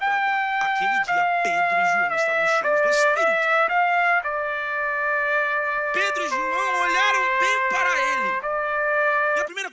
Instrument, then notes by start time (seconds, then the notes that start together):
trumpet
0.00 G5
1.07 F5
2.10 E5
2.63 D5
3.16 E5
3.69 F5
4.23 D5
6.31 C5
8.42 D5